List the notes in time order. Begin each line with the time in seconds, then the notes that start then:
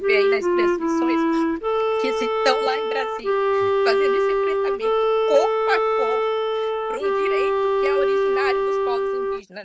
0.00 G4
0.40 F4
0.77 E4
1.60 A4
3.23 G4
4.79 A4
7.00 G4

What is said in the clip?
vê aí nas transmissões, que estão lá em Brasília, fazendo esse enfrentamento corpo a corpo para um direito que é originário dos povos indígenas,